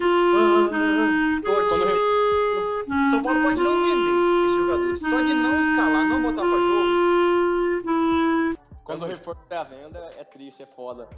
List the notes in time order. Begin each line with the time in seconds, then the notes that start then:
0.00 F4
0.69 D#4
1.42 G#4
2.86 C#4
3.23 D#4
3.56 F4
5.01 D#4
6.39 F4
7.83 E4